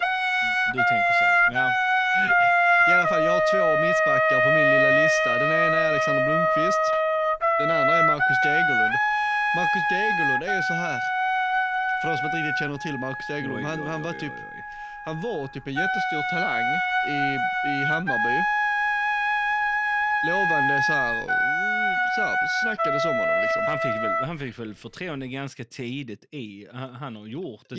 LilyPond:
\new Staff \with { instrumentName = "trumpet" } { \time 4/4 \tempo 4 = 79 fis''4 f''4 fis''4 f''4 | dis''1~ | dis''4.~ dis''16 e''4 fis''4 gis''16~ | gis''4.~ gis''16 fis''2~ fis''16~ |
fis''8. gis''2.~ gis''16~ | gis''8. fis''2. gis''16~ | gis''1 | fis''2 e''2 | }